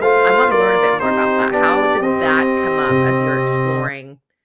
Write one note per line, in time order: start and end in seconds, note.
0.00 0.50 A3
0.00 1.00 F4
0.00 0.50 C5
0.00 0.51 F5
0.50 1.01 A#3
0.50 1.00 A#4
0.50 0.99 D5
0.99 1.51 C4
0.99 1.50 D#4
0.99 3.88 G4
0.99 1.49 C5
1.51 2.00 B3
1.51 2.02 D4
1.51 2.02 D5
2.00 2.87 C4
2.00 3.89 C4
2.00 3.89 D#5
2.89 3.89 C3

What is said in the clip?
I want to learn a bit more about that. How did that come up as you're exploring